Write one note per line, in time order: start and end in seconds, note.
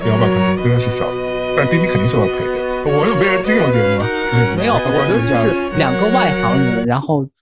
0.00 0.58 F#3
0.00 5.16 F#4
0.00 0.57 A#4
0.00 0.57 C#5
0.57 2.30 B2
0.57 2.85 B4
0.57 2.85 D#5
2.30 2.87 B3
2.87 3.44 A#3
2.87 3.43 C#5
2.87 3.45 C#5
3.43 3.73 B3
3.43 3.99 B4
3.43 3.72 D#5
3.72 3.99 C#4
3.72 4.00 F5
3.99 4.28 D#4
3.99 4.56 A#4
3.99 4.57 F#5
4.30 4.58 C#4
4.57 5.14 B3
4.57 5.14 D#5
4.57 5.70 G#5
5.14 5.71 C#4
5.14 5.71 F4
5.14 6.85 C#5
5.70 6.85 F#3
5.70 6.85 A#4
5.70 6.85 F#5